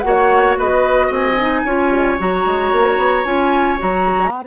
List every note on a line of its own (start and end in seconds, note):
0.00 0.57 A#3
0.00 1.37 F#4
0.00 0.54 F#5
0.06 0.58 C#5
0.58 1.10 B3
0.58 1.06 B4
0.58 1.12 D#5
1.06 1.63 C4
1.06 1.60 D#5
1.13 2.20 G#5
1.41 1.66 D#4
1.64 2.18 C#4
1.64 2.18 F4
1.64 4.30 C#5
2.18 2.45 F#3
2.18 3.24 F#4
2.18 3.24 A#5
2.45 2.72 G#3
2.72 2.97 A#3
2.97 3.24 B3
3.24 3.78 C#4
3.24 3.77 F4
3.24 3.78 G#5
3.77 4.30 F#3
3.77 4.30 F#4
3.77 4.30 A#5